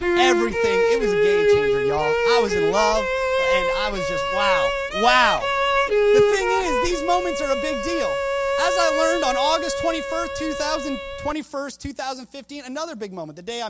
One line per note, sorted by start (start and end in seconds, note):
0.00 0.50 F4
0.51 1.00 A#4
1.00 1.98 G#4
1.98 2.47 A#4
2.48 2.73 G#4
2.73 2.94 A#4
2.94 3.92 C5
3.95 4.90 C#5
4.90 5.40 D#5
5.40 5.89 C#5
5.89 6.38 G#4
6.38 6.63 A#4
6.64 6.89 B4
6.91 11.33 C#5